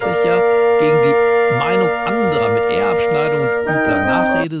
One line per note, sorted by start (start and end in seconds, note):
0.00 3.65 A#3
0.00 4.03 A#4
0.00 3.66 D5
0.00 3.63 F5
3.65 3.85 D#4
3.65 4.27 D#5
3.65 4.44 G5
3.87 4.03 D4
4.03 4.44 C4
4.03 4.44 D#4
4.28 4.44 C#5